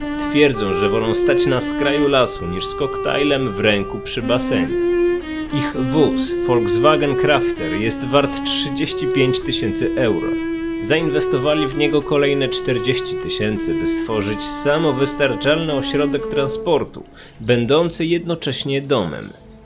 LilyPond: \new Staff \with { instrumentName = "viola" } { \time 4/4 \tempo 4 = 115 d'4 g'4 f'4 d'4 | g'1 | c'4 f'4 dis'8 d'8 c'4 | f'4. fis'8 f'8 dis'8 cis'4~ |
cis'4 fis'4 e'2~ | e'4 fis'4 g'8 e'8 fis'4~ | fis'2 e'4 d'4~ | d'2 cis'4 a4 | }